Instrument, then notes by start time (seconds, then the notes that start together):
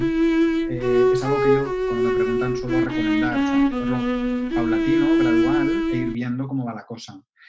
viola
0.00 E4
0.81 F#4
1.24 G#4
1.65 F#4
2.68 E4
2.90 D#4
3.31 C#4
3.70 B3
4.51 E4